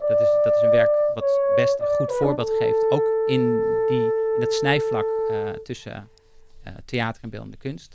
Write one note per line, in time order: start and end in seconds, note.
0.00 1.18 D5
1.18 1.78 C#5
1.79 2.09 D5
2.09 2.23 B4
2.23 2.38 D4
2.38 5.68 A4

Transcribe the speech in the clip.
Dat is, dat is een werk wat best een goed voorbeeld geeft, ook in, die, in dat snijvlak tussen theater en beeldende kunst.